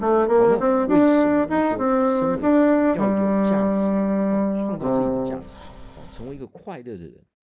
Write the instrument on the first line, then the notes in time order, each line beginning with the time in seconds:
bassoon
0.00 A3
0.27 A#3
0.59 C4
0.87 D4
1.49 D#4
1.78 C4
2.41 D4
2.97 G3
4.79 C3